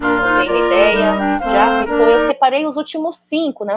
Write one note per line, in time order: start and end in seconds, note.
0.00 0.45 A#2
0.00 0.21 D4
0.00 0.44 F4
0.00 0.21 A#4
0.21 0.45 D#4
0.21 0.44 C5
0.44 0.70 A#3
0.44 0.91 F4
0.44 1.37 A#4
0.44 0.92 D5
0.70 0.91 A3
0.91 1.37 G3
0.91 1.15 D#4
0.91 1.18 D#5
1.17 1.40 D4
1.17 1.39 G5
1.39 1.87 A3
1.39 1.87 C4
1.39 1.85 C5
1.39 1.85 F5
1.85 2.31 A#3
1.85 2.10 D4
1.85 2.31 A#4
1.85 2.31 D5
2.10 2.31 D#4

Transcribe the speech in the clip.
Não tenho ideia. Já apitou. Eu separei os últimos cinco, né?